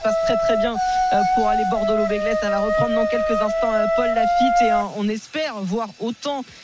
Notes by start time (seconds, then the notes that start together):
0.00 E5
0.71 F#5
1.75 E5
2.08 D#5
3.45 E5
4.14 F5